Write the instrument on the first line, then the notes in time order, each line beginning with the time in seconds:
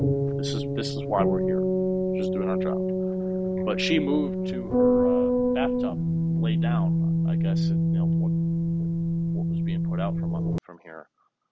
tuba
0.00 C#3
1.18 F#3
4.71 B3
5.88 E3